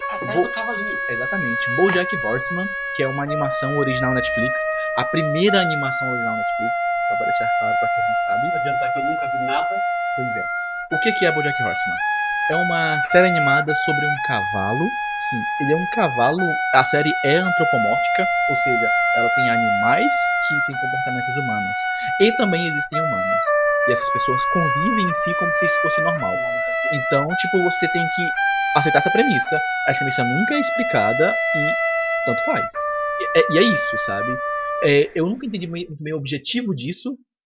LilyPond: \new Staff \with { instrumentName = "trumpet" } { \time 4/4 \tempo 4 = 55 cis''2. dis''4~ | dis''4 f''2.~ | f''2 fis''4 gis''8 fis''8 | f''8 fis''8 gis''2 fis''4 |
f''2. fis''4~ | fis''4 e''8 d''8 cis''4 d''4 | e''4 fis''4 g''4 fis''4 | e''2 d''2 | }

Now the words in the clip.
a série Vou- do Cavalinho. Exatamente. BoJack Horseman, que é uma animação original Netflix, a primeira animação original Netflix, só para deixar claro para quem não sabe. Adiantar que eu nunca vi nada. Pois é. O que que é BoJack Horseman? É uma série animada sobre um cavalo. Sim, ele é um cavalo. A série é antropomórfica, ou seja, ela tem animais que têm comportamentos humanos e também existem humanos. E essas pessoas convivem em si como se isso fosse normal. tá- Então, tipo, você tem que aceitar essa premissa. Essa premissa nunca é explicada e tanto faz. E é, e é isso, sabe? É, eu nunca entendi meio, meio objetivo disso